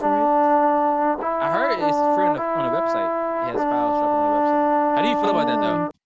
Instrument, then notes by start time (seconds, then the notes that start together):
trombone
0.00 D4
1.21 E4
1.79 D4
2.36 E4
3.56 D4